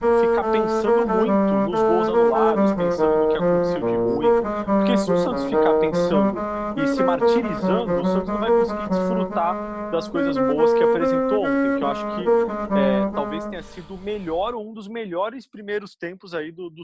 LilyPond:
\new Staff \with { instrumentName = "bassoon" } { \time 4/4 \tempo 4 = 142 ais4 a4 ais8 a8 g4 | a4 ais8 a8 g8 f8 dis4 | f4 ais,4 ais8 gis8 g4 | f8 cis8 dis4 f8 g8 gis4 |
cis'8 c'8 ais8 gis8 fis8 f8 fis8 gis8 | ais8 gis8 fis4 gis2 | cis'8 c'8 ais4 c'4 cis'4 | gis4 ais8 gis8 g4 gis4 | }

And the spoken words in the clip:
ficar pensando muito nos gols anulados, pensando no que aconteceu de ruim. Porque se o Santos ficar pensando e se martirizando, o Santos não vai conseguir desfrutar das coisas boas que apresentou ontem, que eu acho que é, talvez tenha sido o melhor ou um dos melhores primeiros tempos aí do, do